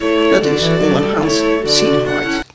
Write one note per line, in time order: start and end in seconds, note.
0.00 0.42 A3
0.00 0.39 E4
0.00 2.42 A4
0.00 0.41 C#5
0.39 0.61 D3
0.39 1.21 F#4
0.39 1.22 D5
0.61 0.80 E3
0.80 1.01 F#3
1.01 1.21 G3
1.21 1.64 A3
1.21 1.60 E4
1.21 1.65 C#5
1.60 2.04 D3
1.60 2.22 F#4
1.60 2.06 D5
2.04 2.23 D4
2.04 2.42 F#5
2.23 2.42 C#4
2.23 2.42 E4